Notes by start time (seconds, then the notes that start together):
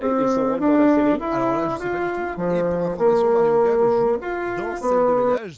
0.00 C4
0.59 D4
1.19 E4
1.79 F4
2.37 F3
2.98 A#3
4.21 F4
4.81 B3